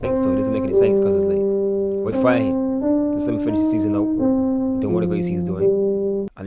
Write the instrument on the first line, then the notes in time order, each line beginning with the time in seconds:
tuba
0.02 C4
0.71 G3
2.11 C4
2.81 D4
3.47 D#4
4.19 C4
4.87 F3
5.58 G3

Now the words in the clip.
think so. It doesn't make any sense because it's like, why fire him? Just let him finish the season out, doing whatever he's doing, and